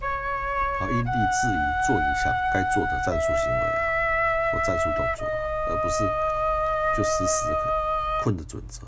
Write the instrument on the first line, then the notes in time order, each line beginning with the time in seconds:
flute
0.01 C#5
1.05 F#5
3.09 E5
5.17 D#5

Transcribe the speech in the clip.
然后因地制宜做你想该做的战术行为啊，或战术动作啊，而不是就死死的困着准则。